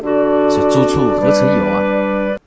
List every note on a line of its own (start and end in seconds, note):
0.00 1.18 D3
0.00 2.35 D4
0.00 1.20 F#4
0.00 2.37 D5
1.19 2.37 G3
1.19 2.37 B4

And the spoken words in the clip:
是诸处何曾有啊？